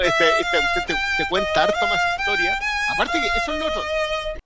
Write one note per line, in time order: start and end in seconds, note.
0.04 0.42 E5
0.42 0.86 F5
0.87 1.31 G5
1.34 1.74 D#5
1.74 2.18 F5
2.18 2.60 G5
2.60 3.04 G#5
3.07 3.47 F5
3.47 4.35 D#5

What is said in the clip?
Este, este, usted te, te cuenta harto más historia. Aparte que eso es lo otro.